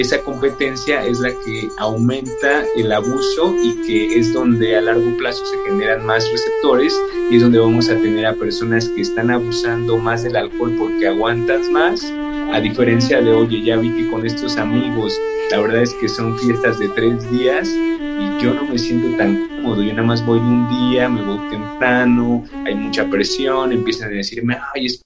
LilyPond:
\new Staff \with { instrumentName = "viola" } { \time 4/4 \tempo 4 = 80 g'2. a'4 | g'8 f'8 e'4 f'4 g'4 | a'4 g'8 f'8 e'4 f'4~ | f'2 e'4 f'4 |
d'4 c'8 d'8 e'4 d'4 | a'4 g'2 fis'8 e'8 | d'4 e'4 d'2~ | d'2 cis'4 fis'4 | }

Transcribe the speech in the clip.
esa competencia es la que aumenta el abuso y que es donde a largo plazo se generan más receptores y es donde vamos a tener a personas que están abusando más del alcohol porque aguantas más, a diferencia de, oye, ya vi que con estos amigos, la verdad es que son fiestas de tres días y yo no me siento tan cómodo. Yo nada más voy un día, me voy temprano, hay mucha presión, empiezan a decirme, ay, es